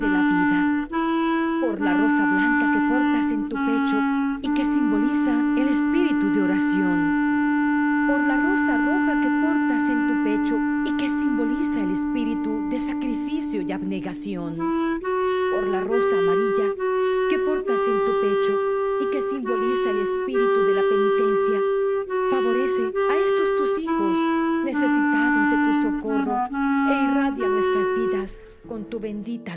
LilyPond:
\new Staff \with { instrumentName = "clarinet" } { \time 4/4 \tempo 4 = 68 d'4 e'4 d'2 | cis'4 d'2.~ | d'1~ | d'1~ |
d'8 e'8 fis'4 g'4 fis'4 | g'2 fis'4 g'4~ | g'4 fis'4 g'4 e'4 | d'4. cis'16 b16 cis'4 fis'4 | }